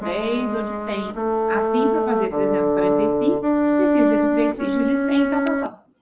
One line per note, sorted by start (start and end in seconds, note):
0.00 1.13 G#3
1.14 2.27 A3
2.30 3.41 D3
3.41 4.54 D4
4.57 5.66 C#4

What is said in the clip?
10 ou de 100. Assim, para fazer 345, precisa de três fichas de 100, tal, tal, tal.